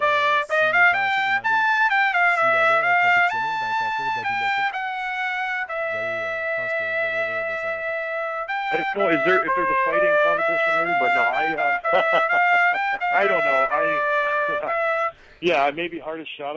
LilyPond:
\new Staff \with { instrumentName = "trumpet" } { \time 4/4 \tempo 4 = 127 d''4 dis''8 f''8 g''4 a''4 | g''8 f''8 e''4 f''4 a''4~ | a''4 g''4 fis''2 | e''1~ |
e''2 g''4 e''4 | c''4 d''4 e''4 f''4 | g''8 f''8 e''4 f''4 g''8 f''8 | e''4 d''2 e''4 | }